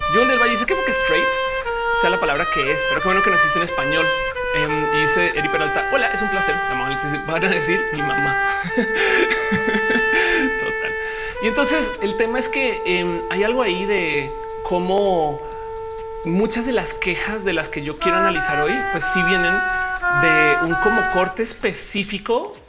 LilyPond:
\new Staff \with { instrumentName = "oboe" } { \time 4/4 \tempo 4 = 90 d''4 c''4. ais'4 dis''8 | c''8 d''4 c''4 b'8 a'4 | g'2. a'4 | g'4 a'2.~ |
a'4 b'4 a'2~ | a'1~ | a'2. e'8 fis'8 | g'8 fis'4. f'4 fis'4 | }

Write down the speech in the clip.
yo el del Valle dice que fue que straight sea la palabra que es, pero qué bueno que no existe en español. Um, dice Eri Peralta. Hola, es un placer. Van a decir mi mamá. Total. Y entonces el tema es que em, hay algo ahí de cómo muchas de las quejas de las que yo quiero analizar hoy, pues sí vienen de un como corte específico.